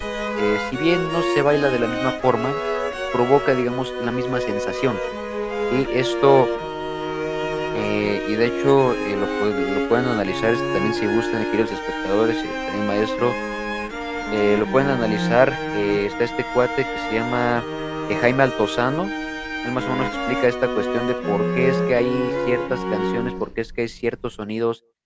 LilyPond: <<
  \new Staff \with { instrumentName = "violin" } { \time 4/4 \tempo 4 = 82 dis''8 f''8 fis''8 ais''8 gis''8 fis''8 e''4 | fis''16 e''8. dis''2~ dis''8 f''8 | d''4 dis''2. | gis''8 fis''8 f''8 fis''8 gis''2 |
g''2 gis''4 f''4 | g''2 f''2 | dis''2 g''4 f''4 | dis''4 cis''4 b'4 ais'4 | }
  \new Staff \with { instrumentName = "violin" } { \time 4/4 b'4 cis''4 dis''4 cis''4~ | cis''4 b'2. | ais'1 | gis'2 cis''4 ais'4~ |
ais'4 c''2 ais'4~ | ais'1~ | ais'2. b'8 cis''8 | fis'4 gis'4 fis'8 f'8 fis'4 | }
  \new Staff \with { instrumentName = "viola" } { \time 4/4 gis'4 fis'8 f'8 dis'4 gis'4 | fis'2. gis'4 | f'4 fis'2~ fis'8 f'8 | dis'4 cis'8 dis'8 f'2 |
dis'2. d'4 | dis'2. d'4 | g'2 dis'4. cis'8 | b4. gis8 cis'2 | }
  \new Staff \with { instrumentName = "cello" } { \time 4/4 gis4 ais4 c'4 cis'8 b8 | ais4 b4. ais8 gis4 | ais4 dis2 dis'8 cis'8 | c'4 cis'4 cis4 d'4 |
dis'4 c'4 gis4 ais8 gis8 | g8 f8 dis4 ais2 | dis4 dis'2 gis8 ais8 | b4 f4 cis4 fis4 | }
>>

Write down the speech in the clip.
eh, si bien no se baila de la misma forma, provoca, digamos, la misma sensación, ¿sí? Esto eh, y de hecho, eh, lo lo pueden analizar, este, también si gustan, queridos espectadores, eh, también maestro, eh, lo pueden analizar, está este cuate que se llama, Jaime Altozano, él más o menos explica esta cuestión de por qué es que hay ciertas canciones, por qué es que hay ciertos sonidos,